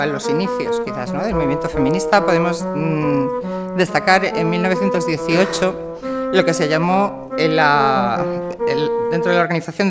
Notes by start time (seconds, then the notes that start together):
0.00 G#3
0.22 A#3
0.43 B3
0.64 A#3
0.85 G#3
1.05 F#3
1.30 E3
1.71 D#3
2.15 E3
2.58 F#3
2.99 B3
3.41 F#3
3.86 G#3
4.29 A3
4.71 B3
5.14 E3
6.01 C4
6.86 C3
7.28 C4
7.72 A3
7.93 G3
8.13 F3
8.58 A#3